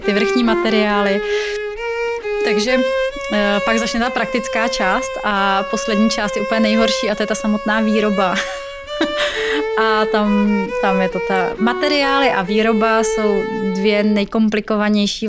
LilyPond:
\new Staff \with { instrumentName = "violin" } { \time 4/4 \tempo 4 = 135 g'4 f'8 g'8 gis'2 | ais'4 gis'4 c''4 cis''4~ | cis''4 c''2. | cis''2 c''2 |
cis''1 | d''4 a'2 b'8 ais'8 | b'4 ais'4 fis'4 b'4 | a'1 | }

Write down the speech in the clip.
ty vrchní materiály. Takže Eh, pak začne ta praktická část a poslední část je úplně nejhorší a to je ta samotná výroba. a tam, tam je to ta materiály a výroba jsou dvě nejkomplikovanější